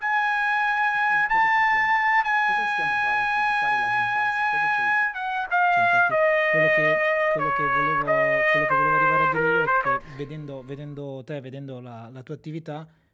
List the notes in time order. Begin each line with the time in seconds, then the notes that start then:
0.00 G#5
1.29 A5
2.24 G#5
5.14 F#5
5.50 F5
6.10 D#5
7.38 C#5
8.06 D#5
8.69 C5
9.34 A#4
9.66 C5
9.84 C#5